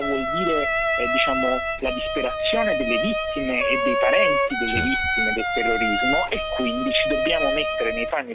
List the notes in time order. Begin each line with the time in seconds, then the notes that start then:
0.00 E5
1.84 D#5
3.59 C#5
4.49 F#5
5.37 F5
6.32 D#5